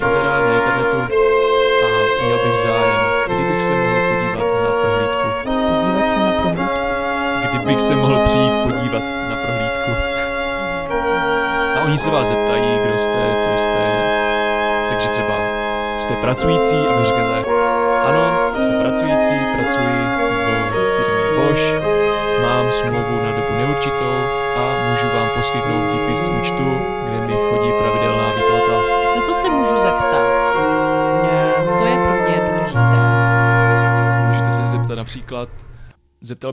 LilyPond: <<
  \new Staff \with { instrumentName = "violin" } { \time 4/4 \tempo 4 = 55 ais'4 c''4 cis''4 c''4 | cis''4 dis''4 f''4 dis''4 | f''2 g''4 gis''4~ | gis''2. f''4 |
cis''4 dis''4 f''4 dis''4~ | dis''4 f''2.~ | f''4 dis''4 f''4 dis''8 cis''8 | c''2 ais'2 | }
  \new Staff \with { instrumentName = "oboe" } { \time 4/4 f'4 c''4. ais'8 a'4 | ais'4 gis'2.~ | gis'2 ais'4 c''4~ | c''1 |
ais'4. gis'4 cis''4. | c''4 cis''2.~ | cis''4 c''2 ais'4~ | ais'4 a'4 f'2 | }
  \new Staff \with { instrumentName = "trombone" } { \time 4/4 cis'4 f'2.~ | f'4 dis'4 cis'4 gis4 | cis'2. dis'4~ | dis'2. c'4 |
f'4 dis'4 cis'4 ais'4 | gis'1~ | gis'2 f'2 | fis'4 f'8 dis'8 cis'2 | }
  \new Staff \with { instrumentName = "tuba" } { \time 4/4 ais4 a4 ais4 f4 | ais4 c'4 cis'4 c'4 | cis'2 ais4 gis4~ | gis2. a4 |
ais4 c'4 cis'8 ais8 fis8 dis8 | gis4 cis2~ cis8 dis8 | f8 fis8 gis4 a4 ais4 | dis4 f4 ais,2 | }
>>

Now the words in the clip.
inzerát na internetu a měl bych zájem, kdybych se mohl podívat na prohlídku. Podívat se na prohlídku? Kdybych se mohl přijít podívat na prohlídku. Mhm, mhm, mhm. A oni se vás zeptají, kdo jste, co jste. Takže třeba jste pracující a vy řeknete, ano, jsem pracující, pracuji v firmě Bosch, mám smlouvu na dobu neurčitou a můžu vám poskytnout výpis z účtu, kde mi chodí pravidelná výplata. Na co se můžu zeptat? Eh, Co je pro mě důležité? Můžete se zeptat například, zeptal